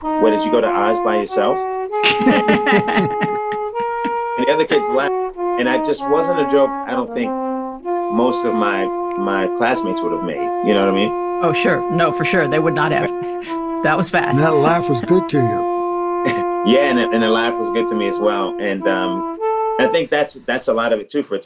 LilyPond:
\new Staff \with { instrumentName = "saxophone" } { \time 4/4 \tempo 4 = 96 dis'4 f'4 fis'4 gis'4~ | gis'2 ais'4. gis'8 | fis'8 f'8 dis'8 cis'4. c'16 ais16 c'8~ | c'8 f'2. e'8~ |
e'8 f'2.~ f'8~ | f'4. e'4 f'4. | e'8 f'2.~ f'8~ | f'2 e'4 a'4 | }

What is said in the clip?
"What did you go to Oz by yourself?" and the other kids laughed, and that just wasn't a joke. I don't think most of my my classmates would have made. You know what I mean? oh, sure. No, for sure. They would not have. That was fast. And that laugh was good to you. Yeah, and and the laugh was good to me as well. And um, I think that's that's a lot of it too, Fritz.